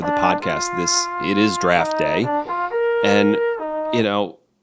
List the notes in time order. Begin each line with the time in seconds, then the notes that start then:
0.02 D4
0.41 F4
1.78 D#4
2.23 D4
2.48 F4
2.70 A#4
3.59 D#4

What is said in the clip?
of the podcast, this it is draft day, and you know,